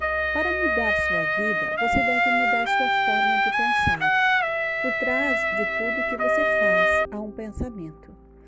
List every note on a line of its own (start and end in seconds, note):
0.00 1.77 D#5
1.77 2.65 F5
2.66 3.51 G5
3.51 3.95 G#5
4.00 4.42 F#5
4.42 6.18 E5
6.18 7.05 D#5